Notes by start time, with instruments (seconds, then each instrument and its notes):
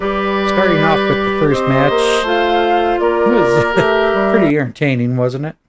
0.00 bassoon G3, clarinet G4, oboe B4, flute D5
1.50 bassoon C4, oboe C5, flute D#5
1.89 bassoon A#3
2.22 bassoon A3, clarinet F4, flute F5
2.99 bassoon A#3, oboe A#4, flute D5
3.72 bassoon A3, clarinet G4, flute E5
4.13 bassoon G3